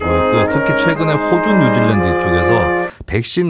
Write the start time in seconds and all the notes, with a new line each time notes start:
0.00 G#2 C4 D#4 G#4
0.47 C#4 A#4
0.93 G#3 D#4 G#4 C5
1.47 G3
1.91 F3 F4 D5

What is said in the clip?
보였고요. 특히 최근에 호주, 뉴질랜드 이쪽에서 백신